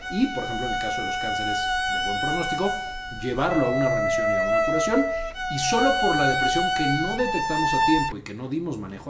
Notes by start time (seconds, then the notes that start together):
0.00 F#5
3.49 E5
5.33 F#5
7.17 A5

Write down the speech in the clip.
y, por ejemplo, en el caso de los cánceres de buen pronóstico, llevarlo a una remisión y a una curación. Y solo por la depresión que no detectamos a tiempo y que no dimos manejo